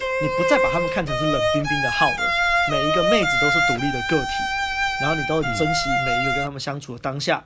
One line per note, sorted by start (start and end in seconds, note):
0.00 1.04 C5
1.07 1.61 D#5
1.64 2.17 G#5
2.17 2.69 F5
2.69 3.22 D#5
3.22 3.76 F5
3.78 5.40 G5
5.42 6.47 F5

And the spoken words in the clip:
你不再把他们看成是冷冰冰的号了，每一个妹子都是独立的个体，然后你都珍惜每一个跟他们相处的当下。